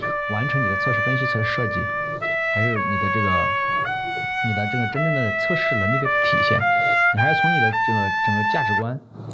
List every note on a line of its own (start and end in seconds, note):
0.01 2.20 D5
2.20 2.75 E5
2.75 3.84 C#5
3.84 4.94 F#5
4.95 6.04 E5
6.04 6.59 D5
6.60 7.15 F5
7.17 7.72 G5
7.72 8.82 A5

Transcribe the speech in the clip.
完成你的测试分析、测试设计，还是你的这个。你的这个真正的测试能力的体现，你还要从你的这个整个价值观、